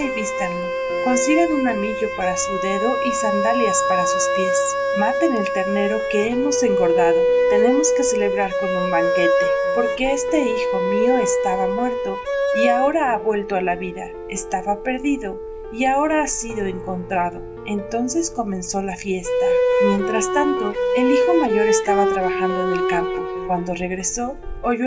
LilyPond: \new Staff \with { instrumentName = "violin" } { \time 4/4 \tempo 4 = 81 c''2. cis''4~ | cis''1~ | cis''8 b'2. cis''8~ | cis''4. b'2~ b'8~ |
b'8 cis''4 a'2~ a'8~ | a'1~ | a'2 b'4 fis'4 | b'4 a'8 g'8 fis'2 | }